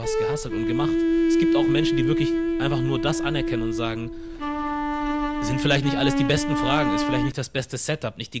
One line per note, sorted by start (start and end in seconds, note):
0.02 0.49 A4
0.49 4.39 E4
4.39 5.82 D4
5.82 6.31 C#4
6.34 7.32 D4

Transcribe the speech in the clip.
hast gehasselt und gemacht. Es gibt auch Menschen, die wirklich einfach nur das anerkennen und sagen, sind vielleicht nicht alles die besten Fragen, ist vielleicht nicht das beste Setup, nicht die